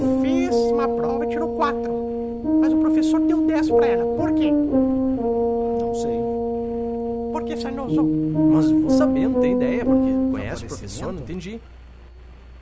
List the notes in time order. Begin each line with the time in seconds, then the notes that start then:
0.00 C4
0.48 A#3
2.44 D#4
3.69 A#3
4.18 D#4
4.43 D4
4.71 C4
5.17 A#3
7.87 D#3
8.34 D#4
8.86 C4
9.32 B3
9.85 C4